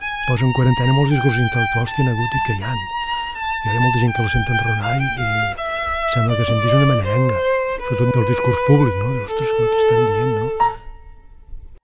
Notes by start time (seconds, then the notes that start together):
0.00 G#5
0.37 A#5
1.10 G5
1.85 A5
2.60 A#5
3.35 A5
4.07 G5
4.82 F5
4.99 G5
5.17 F5
5.57 E5
6.28 D5
7.03 C5
7.79 B4
9.27 A4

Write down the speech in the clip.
posa en quarantena molts discursos intel·lectuals que hi ha hagut i que hi han. Hi ha molta gent que la sento enronar i, i sembla que sentís una mallarenga, sobretot del discurs públic, no? Dius, ostres, què estan dient, no?